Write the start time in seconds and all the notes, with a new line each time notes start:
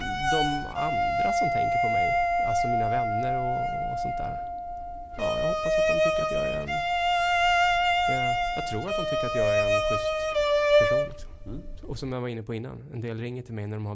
0.00 F#5
0.74 F5
5.18 D#5
6.66 F5
8.87 D#5
10.34 D5